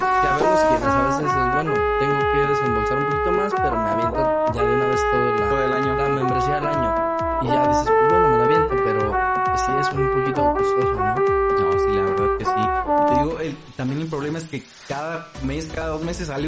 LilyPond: \new Staff \with { instrumentName = "trombone" } { \time 4/4 \tempo 4 = 145 fis'4 dis'4 cis'4 fis'4 | gis'1~ | gis'8 fis'8 e'4 dis'4 gis'4~ | gis'2. fis'4 |
e'2 d'4 a'4~ | a'4 g'4 fis'2 | g'4 d'8 g'4 fis'8 g'4~ | g'2 fis'4 d'4 | }